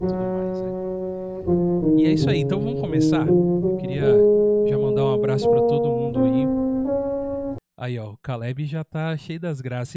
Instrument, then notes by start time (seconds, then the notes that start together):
tuba
0.00 F#3
1.47 F3
1.81 D#3
2.20 C#3
2.88 D#3
3.26 F3
3.61 F#3
4.00 G#3
5.41 A#3
6.14 C4
6.84 C#4